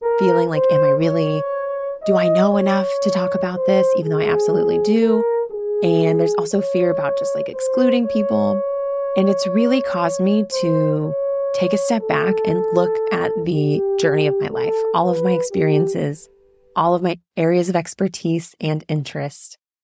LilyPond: \new Staff \with { instrumentName = "horn" } { \time 4/4 \tempo 4 = 120 ais'4 c''4 cis''2 | dis''4 cis''2 c''4 | gis'2 ais'4 gis'4~ | gis'4 cis''2 c''4 |
cis''1~ | cis''4 c''4 cis''2 | a'2. g'4~ | g'4 a'4 b'4 g'4 | }